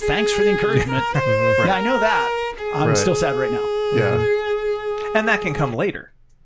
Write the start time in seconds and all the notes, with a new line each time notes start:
0.00 G#4
0.87 A#4
1.14 C5
1.68 A#4
2.57 G#4